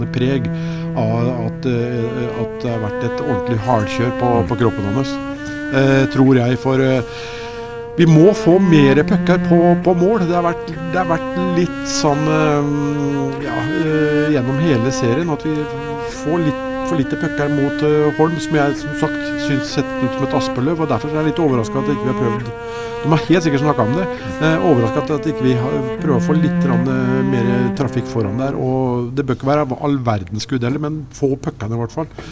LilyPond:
\new Staff \with { instrumentName = "cello" } { \time 4/4 \tempo 4 = 67 e2 a4 b4 | c'4 cis'4 d'4 ais4~ | ais4 a8 g8 f4 ais4 | c'4 cis'8 c'8 ais4 dis'8 d'8 |
c'4 ais4 c'4 d'4 | dis'4 d'4 c'4 ais4 | gis4 ais4 b4 c'4 | a4 f4 g4 c4 | }